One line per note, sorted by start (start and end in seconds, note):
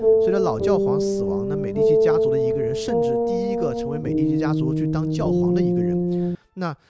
0.00 0.58 A3
0.59 1.74 G3
1.74 2.87 A3
2.87 4.03 A#3
4.05 5.21 D#3
5.22 6.35 F3